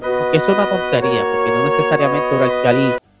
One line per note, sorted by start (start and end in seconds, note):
0.00 1.00 B3
0.00 2.98 F#4
0.00 1.01 B4
0.00 1.00 D#5
1.00 2.00 A#3
1.00 2.49 C#5
1.00 1.98 C#5
1.98 2.98 B3
1.98 2.98 D#5
2.49 2.98 B4